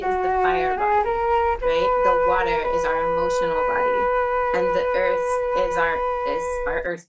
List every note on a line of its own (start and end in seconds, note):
0.00 0.77 F#4
0.77 1.03 G#4
1.04 1.57 A#4
1.61 2.39 B4
2.39 2.63 A#4
2.63 6.84 B4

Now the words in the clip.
is the fire body, right? The water is our emotional body, and the earth is our is our earth